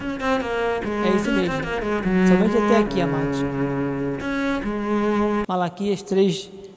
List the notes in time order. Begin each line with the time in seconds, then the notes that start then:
0.00 C#4
0.20 C4
0.40 A#3
0.84 G#3
1.24 C#4
1.46 C4
1.63 A#3
1.82 G#3
2.04 F#3
2.45 G#3
2.86 C#3
4.20 C#4
4.63 G#3